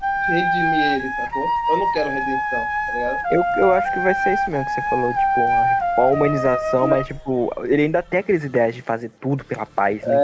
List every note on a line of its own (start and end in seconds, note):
0.00 0.95 G5
0.95 1.28 G#5
1.31 1.94 A#5
1.94 3.23 G#5
3.23 3.84 F5
3.84 4.48 G5
4.52 5.15 G#5
5.15 5.80 G5
5.80 6.11 F5
6.11 7.08 D#5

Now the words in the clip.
redimir ele, sacou? Eu não quero redenção, tá ligado? Eu, eu acho que vai ser isso mesmo que você falou, tipo, uma, uma humanização, mas tipo, ele ainda tem aquelas ideias de fazer tudo pela paz, né?